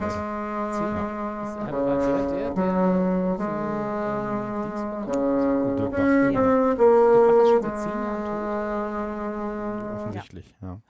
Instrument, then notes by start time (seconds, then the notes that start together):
bassoon
0.00 G#3
1.70 C#3
2.55 F#3
3.37 G#3
5.06 C#3
5.90 C#4
6.33 C4
6.77 A#3
7.60 G#3